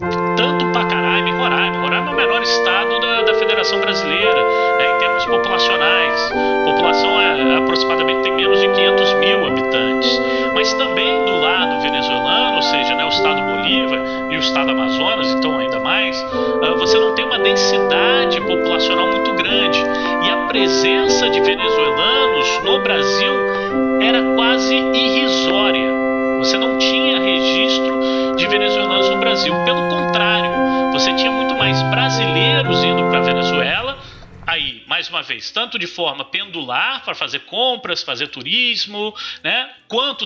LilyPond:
<<
  \new Staff \with { instrumentName = "trumpet" } { \time 4/4 \tempo 4 = 57 c''2 d''4 e''4 | f''4 d''4 g''8 f''8 e''4 | d''4 e''4. f''8 g''4 | f''4 e''2~ e''8 d''8~ |
d''4. c''4 d''4 g'8~ | g'8 c''4 d''4 e''4.~ | e''2. f''4 | gis''4 g''2 f''4 | }
  \new Staff \with { instrumentName = "horn" } { \time 4/4 a'2 ais'2 | c''4 ais'4 g'2~ | g'2 a'4 g'4~ | g'2.~ g'8 a'8~ |
a'8 g'8 f'8 e'4 d'4 g'8~ | g'8 a'4 b'4 c''4.~ | c''1~ | c''2~ c''8 ais'8 a'4 | }
  \new Staff \with { instrumentName = "trombone" } { \time 4/4 f'2. g'4 | f'4. e'8 d'4 c'4 | b4 c'2 d'4~ | d'4 c'2.~ |
c'8 b4 c'4 g'8 f'8 e'8 | d'8 e'8 f'8 g'2~ g'8~ | g'2. c'4 | f'2 e'4 c'4 | }
  \new Staff \with { instrumentName = "tuba" } { \time 4/4 f2 ais4 a8 g8 | a4 ais4 b4 c'4 | g4 c'8 b8 a4 b4~ | b8 g8 c'2~ c'8 b8 |
a8 g4 a4 b4 c'8 | b8 a4 g4 c'4.~ | c'2. gis8 g8 | f4 c'4 c4 f4 | }
>>